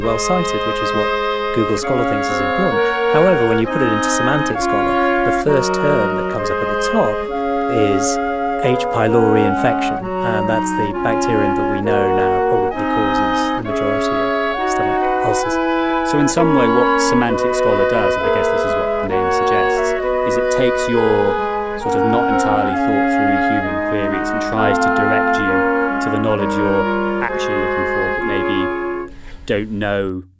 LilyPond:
<<
  \new Staff \with { instrumentName = "flute" } { \time 4/4 \tempo 4 = 66 dis''2 f''4 fis''4 | gis''4 f''4 dis''2 | f''2 fis''4 ais''4 | gis''4 fis''4 gis''4 e''4 |
fis''4 gis''4 b''4 dis''4 | e''4 fis''8. e''16 dis''4 gis''4 | fis''4 f''4 dis''4 f''4 | cis''2 c''4 cis''4 | }
  \new Staff \with { instrumentName = "oboe" } { \time 4/4 c''2 cis''2 | dis''4 cis''4 ais'4 c''4 | cis''1~ | cis''2 dis''4 cis''4~ |
cis''8 b'4. cis''4 b'4~ | b'4 cis''4 b'2 | ais'4 gis'4. fis'8 f'4~ | f'4 ais'4 gis'2 | }
  \new Staff \with { instrumentName = "clarinet" } { \time 4/4 gis'2. ais'4 | dis'4 f'4 fis'4 gis'4~ | gis'2 cis'4 fis'8 dis'8 | f'4 fis'4 dis'4 gis'4 |
fis'4 e'4 cis'4 fis'4 | gis'4 fis'2 gis'4 | cis'2 dis'4 c'4 | cis'4 dis'8 f'8 fis'4 f'4 | }
  \new Staff \with { instrumentName = "bassoon" } { \time 4/4 gis2 cis'8 c'8 ais4 | c'4 cis'4 fis4 gis4 | cis'4. b8 ais8 gis8 fis4 | cis'4 ais4 c'4 cis'4 |
dis'4 e'4 ais4 b4 | ais8 gis8 ais4 b4 ais8 gis8 | ais8 c'8 cis'4 gis4 a4 | ais8 gis8 g4 gis4 cis4 | }
>>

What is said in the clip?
well cited, which is what Google Scholar thinks is important. However, when you put it into Semantic Scholar, the first term that comes up at the top is H. pylori infection, and that's the bacterium that we know now probably causes the majority of stomach ulcers. So, in some way, what Semantic Scholar does, and I guess this is what the name suggests, is it takes your sort of not entirely thought through human queries and tries to direct you to the knowledge you're actually looking for, but maybe don't know